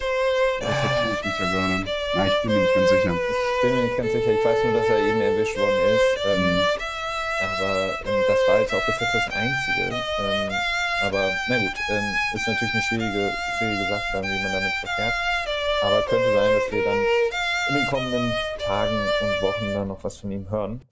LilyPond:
\new Staff \with { instrumentName = "violin" } { \time 4/4 \tempo 4 = 97 c''4 d''4 e''4 d''4 | c''4 b'4. a'4.~ | a'4 c''4 d''4 e''4~ | e''4 c''4 e''8 f''8 g''4 |
dis''4 f''4 g''4 gis''4 | g''4 f''2 g''4 | f''4 d''4 c''4 ais'4 | f''4 dis''4 d''2 | }